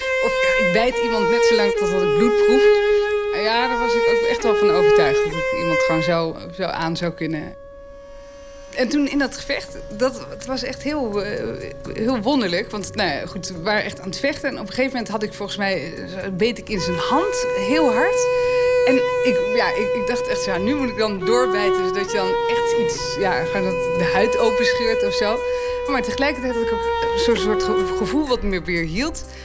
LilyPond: \new Staff \with { instrumentName = "violin" } { \time 4/4 \tempo 4 = 68 c''4 ais'4 gis'2 | ais'4 gis'4 c''4 cis''4~ | cis''1~ | cis''1~ |
cis''2. b'4~ | b'1 | fis'4 ais'4 b'2~ | b'2 ais'4 fis'4 | }